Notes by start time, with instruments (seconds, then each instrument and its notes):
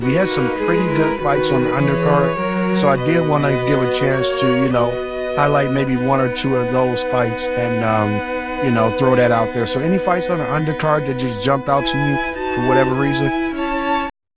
0.00 cello B3, viola D#4, violin F#4 B4
0.26 cello A#3
0.58 cello G#3, violin G#4
0.88 viola E4, violin A#4
1.16 cello D#3, viola F#4, violin B4
1.77 cello E3, viola G#4, violin C#5
2.35 cello F#3, viola F#4, violin A#4
2.94 cello B2, violin B4 D#5
3.54 cello B3
4.10 cello A#3, violin C#5
4.71 cello B3, violin B4 D#5
5.87 viola D#4, violin F#5
11.76 cello E4, viola E4, violin G#5
12.33 cello D#4, viola F#4, violin A5
12.93 cello E4, viola E4, violin G#5
13.51 cello C#4, violin C#5 A5